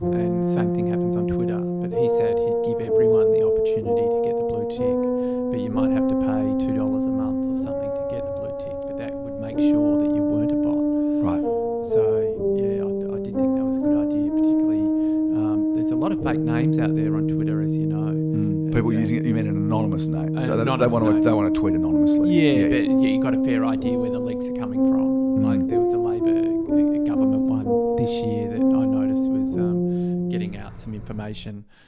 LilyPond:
\new Staff \with { instrumentName = "tuba" } { \time 4/4 \tempo 4 = 63 f2 ais4 a4 | ais4 b4 c'2 | cis'2 d'2 | ais8 a8 g4 c'8 d'8 dis'4~ |
dis'4 dis2.~ | dis2 dis'4 d'4 | c'4 b4 c'4 f'8 e'8 | d'8 c'8 ais4 c'4 f4 | }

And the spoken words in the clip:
And same thing happens on Twitter. But he said he'd give everyone the opportunity to get the blue tick but you might have to pay two dollars a month or something to get the blue tick. But that would make sure that you weren't a bot. Right. So yeah, I, I, did think that was a good idea. Particularly, um, there's a lot of fake names out there on Twitter, as you know. Mm. People using it. You mean an anonymous name? so they, anonymous they, want to name. they want to tweet anonymously. Yeah, yeah but yeah. you got a fair idea where the leaks are coming from. Mm. Like there was a Labor government one this year that I noticed was um, getting out some information,